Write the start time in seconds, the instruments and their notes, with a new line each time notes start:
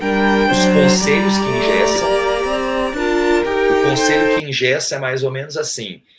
0.00 cello G3, viola D4, violin A#4 G5
0.48 cello F#3, violin C5
0.72 violin A#5
0.98 cello G3, viola G4, violin D5
1.45 cello A3
1.97 cello A#3
2.44 cello C4
2.93 cello D4, viola F4, violin A#4 A5
3.44 cello D#4, viola G4, violin G5
3.93 viola A4, violin C5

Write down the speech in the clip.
os conselhos que ingessam o conselho que ingessa é mais ou menos assim.